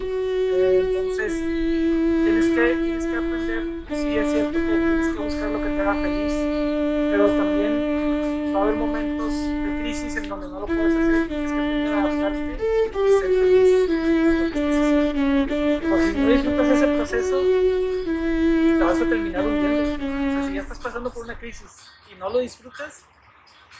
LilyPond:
\new Staff \with { instrumentName = "viola" } { \time 4/4 \tempo 4 = 93 fis'2 e'2~ | e'2 d'4 e'4 | d'1~ | d'1~ |
d'8 e'4 d'2 a'8 | g'8 fis'4 e'4 d'4 cis'8 | d'8 e'8 cis'8 d'4 fis'4. | e'2 d'4 cis'4 | }